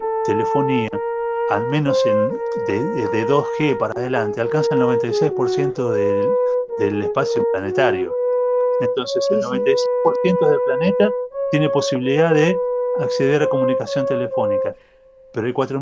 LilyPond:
\new Staff \with { instrumentName = "horn" } { \time 4/4 \tempo 4 = 130 a'2 ais'2 | c''4 ais'2.~ | ais'8 fis'8 gis'8 ais'4. gis'8 fis'8~ | fis'8 b'2 ais'8 gis'8 ais'8~ |
ais'8 fis'4 b'2 cis''8~ | cis''8 b'2.~ b'8~ | b'8 cis''4. b'2~ | b'4 c''4 cis''4 c''4 | }